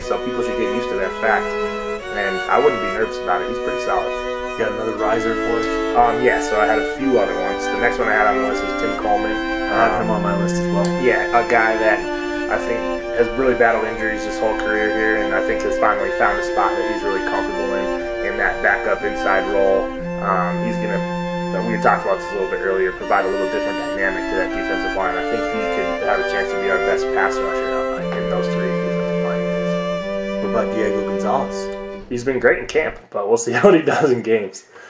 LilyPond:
<<
  \new Staff \with { instrumentName = "violin" } { \time 4/4 \tempo 4 = 60 dis''4 e''4 fis''8 e''8 dis''4~ | dis''4 e''4 fis''4 g''4 | e''8 f''8 g''4 a''2~ | a''4 g''2. |
a''2 g''2 | a''2. ais''4 | a''8 g''8 f''4 g''8 f''8 e''4 | d''1 | }
  \new Staff \with { instrumentName = "violin" } { \time 4/4 b'2 cis''4 b'4~ | b'4 a'2 g'4~ | g'4 c''2. | d''2 c''2~ |
c''4 d''2 c''4~ | c''2. d''4 | e''4 d''2 c''4~ | c''2 b'2 | }
  \new Staff \with { instrumentName = "viola" } { \time 4/4 fis'4 gis'4 fis'2~ | fis'4 e'4 d'2 | c'8 d'8 e'4 f'2~ | f'2 e'2 |
f'2. e'4 | f'1 | e'4 a'4 g'2 | a'2 g'2 | }
  \new Staff \with { instrumentName = "cello" } { \time 4/4 b4 gis4 ais4 b4~ | b4 cis'4 d'4 b4 | c'2 f4 f'8 e'8 | d'8 c'8 ais4 c'2 |
f'8 e'8 d'8 c'8 ais4 c'4 | f2 f'4 d'4 | cis'4 d'8 c'8 b4 c'4 | f2 g2 | }
>>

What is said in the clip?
So people should get used to that fact. And I wouldn't be nervous about it. He's pretty solid. Got another riser for us. Um, yeah. So I had a few other ones. The next one I had on the list was Tim Coleman. I have Um, him on my list as well. yeah, a guy that I think has really battled injuries his whole career here, and I think has finally found a spot that he's really comfortable in in that backup inside role. Um, he's gonna. We talked about this a little bit earlier. Provide a little different dynamic to that defensive line. I think he could have a chance to be our best pass rusher uh, in those three defensive line units. What about Diego Gonzalez? He's been great in camp, but we'll see what he does in games.